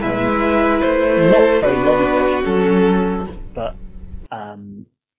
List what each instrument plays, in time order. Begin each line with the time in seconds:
0.00 cello G#3, viola E4, violin B4 E5
0.81 cello A3, violin C5
1.23 violin A4
1.62 cello B3, viola D4, violin F#4 B4
2.42 cello F#3, viola C#4, violin A4